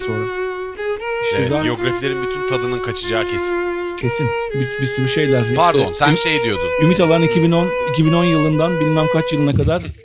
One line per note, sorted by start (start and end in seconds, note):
0.00 0.75 F#4
0.77 0.99 G#4
0.99 1.49 A#4
1.49 1.74 D#4
1.77 2.02 F4
2.02 3.02 F#4
3.02 4.01 F4
4.01 4.50 A#4
4.50 6.00 G#4
6.02 6.52 A#4
6.52 6.98 B4
6.98 7.48 A#4
7.51 8.01 B4
8.04 8.52 C#5
8.52 9.48 B4